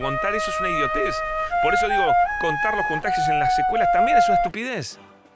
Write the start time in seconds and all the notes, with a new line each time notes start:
0.00 D#5
1.50 F5
1.88 G5
2.06 F5
2.25 G#5
3.03 F#5
3.73 F5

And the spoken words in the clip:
Contar eso es una idiotez. Por eso digo, contar los contagios en las secuelas también es una estupidez.